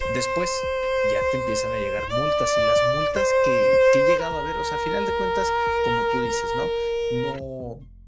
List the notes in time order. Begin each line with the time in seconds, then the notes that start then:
0.00 C5
2.10 D5
3.14 C5
4.19 A#4